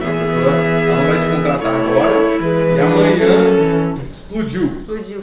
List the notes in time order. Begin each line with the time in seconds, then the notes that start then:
0.00 E3 B3 G#4 E5
1.60 A3 E4 C#5
2.39 E3 G#3 B4
2.77 D4
3.17 F#3 A3 C#4 A4
3.57 E3 C#4